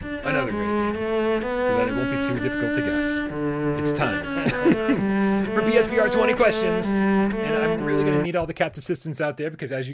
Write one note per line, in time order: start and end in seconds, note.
0.02 0.23 D4
0.23 0.47 C4
0.50 0.94 G#3
0.94 1.42 A3
1.42 1.89 B3
1.89 2.36 C#4
2.38 3.29 D4
3.29 4.00 D3
4.02 4.24 D4
4.24 4.48 C#4
4.49 4.72 B3
4.72 4.95 A3
4.98 5.45 G3
5.45 5.89 A3
5.89 6.36 B3
6.39 6.83 A3
6.83 7.31 G3
7.31 7.78 A3
7.78 8.25 D3